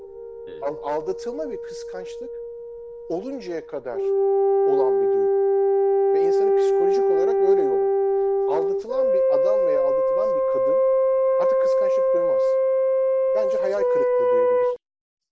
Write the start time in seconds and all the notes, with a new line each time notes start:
0.00 A#4
3.93 G4
8.88 C5
13.77 B4